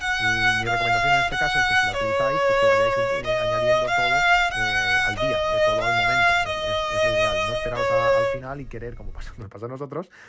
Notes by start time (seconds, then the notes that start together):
0.00 F#5
0.66 F5
1.31 F#5
1.93 C#5
3.24 D#5
3.87 F5
4.50 F#5
5.17 D#5
5.81 F5
6.45 D#5
7.75 C#5